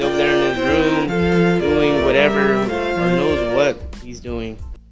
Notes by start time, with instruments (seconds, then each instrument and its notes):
0.00 cello A#3, viola F4, violin D5 G5
0.54 cello C4, viola E4, violin C5
0.81 violin A#4
1.06 cello F3, viola F4, violin A4 F5
1.59 cello A#3, violin A#4 D5
1.88 cello A3
2.15 cello G3, viola G4, violin E5
2.68 cello A3, viola F4, violin C5 F5
2.95 cello F3
3.21 cello A#3, violin D5
3.47 violin A#4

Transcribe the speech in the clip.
over there in his room doing whatever or knows what he's doing.